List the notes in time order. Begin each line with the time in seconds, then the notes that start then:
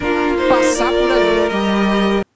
0.00 A#3 D4 F4 A#4
0.37 D#4 C5
0.74 F4 A#4 D5
1.13 A3
1.49 G3 G4 D#5